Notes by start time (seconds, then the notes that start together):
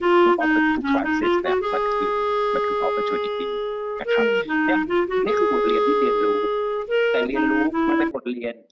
0.00 F4
0.38 D#4
0.81 C#4
1.02 D#4
1.21 F4
1.42 F#4
1.60 G#4
4.04 A#4
4.45 D#4
4.86 F4
5.07 F#4
5.24 G#4
6.87 A#4
7.32 D#4
7.70 E4